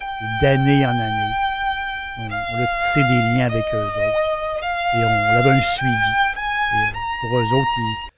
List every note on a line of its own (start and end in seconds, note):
0.00 2.29 G5
2.30 3.46 F5
3.48 4.62 D#5
4.62 5.77 F5
5.77 6.35 G5
6.35 6.93 G#5
6.93 8.08 A#5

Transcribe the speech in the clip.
Et d'année en année, on, a tissé des liens avec eux autres. Et on, avait un suivi. Et euh, pour eux autres,